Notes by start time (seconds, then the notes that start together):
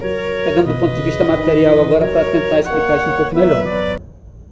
0.00 F#3 F#4 A#4 C#5
0.64 B2 B4 D#5
0.97 C#3
1.34 D#3
1.63 E3
1.99 F#3 A#4 C#5
2.63 A#3 C#5 F#5
3.32 F#3 B3 B4 E5
3.64 D5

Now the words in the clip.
Pegando do ponto de vista material agora para tentar explicar isso um pouco melhor.